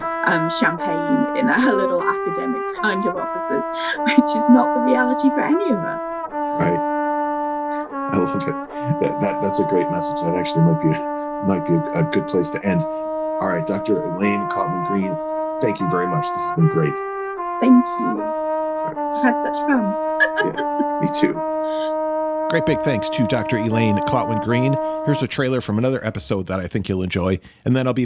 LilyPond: \new Staff \with { instrumentName = "trombone" } { \time 4/4 \tempo 4 = 76 e'4 d'4 c'8 g'4 f'8 | e'4 d'2 e'4 | d'2 cis'4 d'4~ | d'1 |
dis'2 f'4 dis'4 | f'4 g'4 f'4 dis'4 | d'4 dis'4 d'4 dis'4~ | dis'2 d'4 dis'4 | }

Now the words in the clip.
um, champagne in our little academic kind of offices, which is not the reality for any of us. Right. I love it. That, that that's a great message. That actually might be might be a, a good place to end. All right, Dr. Elaine Cloutman Green, thank you very much. This has been great. Thank you. All right. I've had such fun. yeah, me too. Great big thanks to Dr. Elaine Cloutman Green. Here's a trailer from another episode that I think you'll enjoy, and then I'll be